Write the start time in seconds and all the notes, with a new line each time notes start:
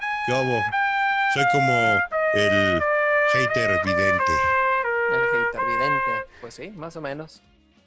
0.00 G#5
0.71 G5
1.37 F5
2.11 D#5
2.79 D5
3.49 D#5
3.85 D5
4.19 C5
4.83 A#4
5.57 C5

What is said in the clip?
¿Qué hubo? Soy como el hater vidente. El hater vidente, pues sí, más o menos.